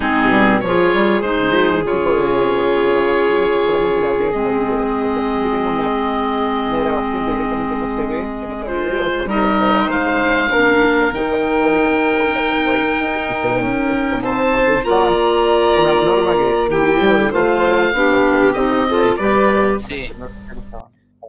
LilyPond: <<
  \new Staff \with { instrumentName = "oboe" } { \time 4/4 \tempo 4 = 97 gis'4 cis''4 c''4 cis''4~ | cis''2. dis''4~ | dis''1~ | dis''2 c''4 dis''4 |
f''2 g''2~ | g''2. a''4 | ais''2. g''4 | f''2 dis''4 d''4 | }
  \new Staff \with { instrumentName = "violin" } { \time 4/4 dis'4 gis'2.~ | gis'1~ | gis'1~ | gis'2. ais'4 |
c''4 ais'2.~ | ais'2. c''4 | d''2. g'4 | c''4 g'4. a'8 b'4 | }
  \new Staff \with { instrumentName = "clarinet" } { \time 4/4 c'4 f'4 dis'4 f'4~ | f'2. c'4~ | c'1~ | c'2 f'4 dis'4~ |
dis'4 d'4 dis'2~ | dis'1 | f'2. e'4 | f'4 d'4 dis'8 f'8 g'4 | }
  \new Staff \with { instrumentName = "bassoon" } { \time 4/4 gis8 g8 f8 g8 gis4 cis4~ | cis2. gis4~ | gis1~ | gis2. g4 |
gis4 ais4 dis2~ | dis4 dis'4 cis'4 c'4 | ais2.~ ais8 g8 | a4 b4 c'4 g4 | }
>>